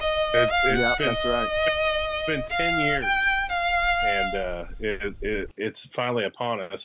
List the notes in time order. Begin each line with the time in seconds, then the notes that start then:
0.00 D#5
0.50 F5
0.74 F#5
0.99 D#5
2.49 F5
3.01 G5
3.49 F5